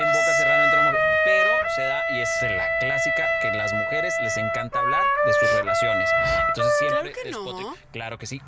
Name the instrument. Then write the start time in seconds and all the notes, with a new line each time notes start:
trumpet
0.00 E5
0.92 D#5
1.63 E5
4.72 C#5
5.16 D5
5.65 E5
6.58 D5